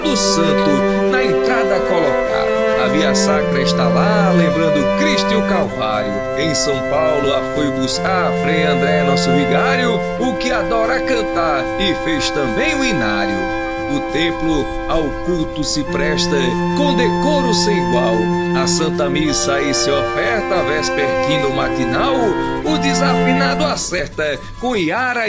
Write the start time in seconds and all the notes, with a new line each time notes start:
0.00 G3 G4 B4 D5
1.13 C4 C5 E5
1.69 B3
2.27 A3 A4
2.82 G3
3.39 F3 D5
4.52 G3 G4 B4
5.67 C3 C5 E5
7.90 F3 A4 F5
10.19 C4 E4 G5
15.85 F3 F4 A5
19.24 A#3 D5 G5
20.37 C4 C5
21.50 C3 E4
22.06 A#4
22.63 F3 C4 A4 F5